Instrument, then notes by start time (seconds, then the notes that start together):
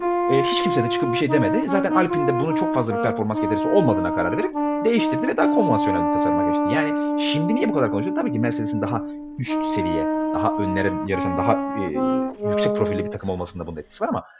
saxophone
0.00 F4
1.26 D#4
1.64 C#4
1.87 D#4
2.06 F4
2.45 D#4
2.86 A#3
3.30 D#4
4.51 D4
4.93 D#4
5.33 D4
9.43 D#4
11.08 C#4
11.91 C4
12.35 G#3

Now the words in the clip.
Eee, hiç kimse de çıkıp bir şey demedi. Zaten Alpine'de bunun çok fazla bir performans getirisi olmadığına karar verip değiştirdi ve daha konvansiyonel bir tasarıma geçti. Yani şimdi niye bu kadar konuşuyor? Tabii ki Mercedes'in daha üst seviye, daha önlere yarışan, daha, eee, yüksek profilli bir takım olmasında bunun etkisi var ama